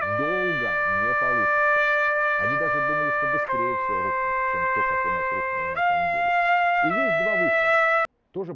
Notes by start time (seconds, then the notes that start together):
0.00 D5
3.48 C5
5.75 F5
6.90 E5